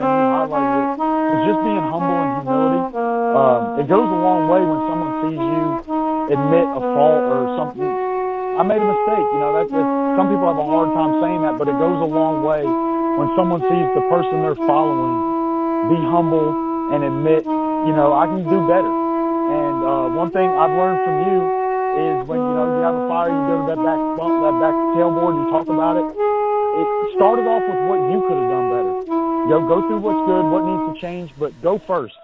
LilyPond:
\new Staff \with { instrumentName = "saxophone" } { \time 4/4 \tempo 4 = 62 c'8 cis'8 dis'4 cis'8 c'8 ais4 | dis'4. e'8 dis'8 cis'8 b4 | fis'4 gis'4 cis'4 dis'4 | cis'8 dis'8 e'4 fis'4 e'4~ |
e'2 dis'4 e'4~ | e'4 fis'2 b4 | cis'8 dis'8 e'4. dis'8 gis'4 | fis'2 e'4 dis'4 | }